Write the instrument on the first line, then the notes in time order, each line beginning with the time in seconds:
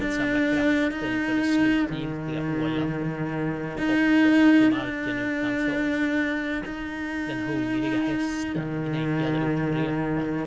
cello
0.00 D4
0.91 D#4
1.89 D#3
3.77 D#4
4.71 D4
6.65 D#4
8.55 D#3